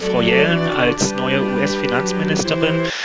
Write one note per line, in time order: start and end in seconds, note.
0.00 0.49 F#3
0.00 0.47 A3
0.00 0.47 A4
0.00 0.98 D5
0.47 0.73 E3
0.47 2.42 D4
0.47 0.96 F#4
0.73 0.97 D3
0.96 1.95 G3
0.96 2.90 G4
0.96 2.44 B4
1.96 2.45 F#3
2.43 2.90 E3
2.43 2.90 E4
2.43 2.90 C5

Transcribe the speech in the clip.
Frau Yellen als neue US-Finanzministerin.